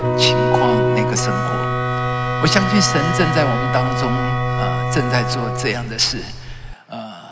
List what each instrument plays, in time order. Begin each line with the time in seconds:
0.00 tuba B2, trombone D#4, viola F#4, oboe B4
1.15 trombone F#4, viola B4, oboe D#5